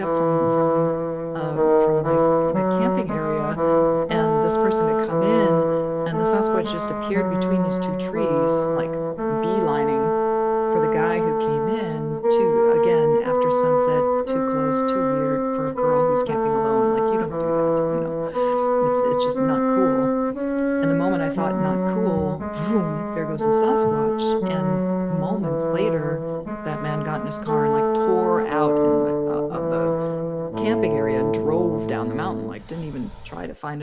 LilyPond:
\new Staff \with { instrumentName = "bassoon" } { \time 4/4 \tempo 4 = 59 e4. dis8 e8 fis8 gis8 e8 | a4 e4 a8 gis8 fis4 | e4 a2. | ais4 b4 c'4. b8 |
a4 e4 b4 c'4 | cis'4 fis4 gis4 a4 | fis4 e4 gis4 a4 | d4 e4 a,2 | }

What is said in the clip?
up from from uh, from my my camping area and this person had come in and the sasquatch just appeared between these two trees like beelining for the guy who came in too again after sunset too close too weird for a girl who's camping alone. Like you don't do that you know? It's it's just not cool and the moment i thought not cool boom there goes the sasquatch. And moments later that man got in his car and like tore out in the uh, of the camping area and drove down the mountain. Like didn't even try to find